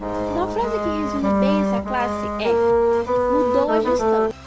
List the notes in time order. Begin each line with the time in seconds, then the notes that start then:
0.00 G#2
0.62 G#3
1.21 G3
1.84 G#3
2.43 A#3
3.05 B3
3.67 A3
3.83 B3
3.98 A3